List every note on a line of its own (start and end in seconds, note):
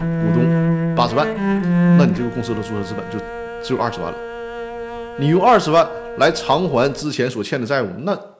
0.00 1.08 E3
1.09 1.36 A3
1.36 1.60 G3
1.60 2.14 F3
2.18 7.03 A#3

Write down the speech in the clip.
股东八十万，那你这个公司的注册资本就只有二十万了。你用二十万来偿还之前所欠的债务，那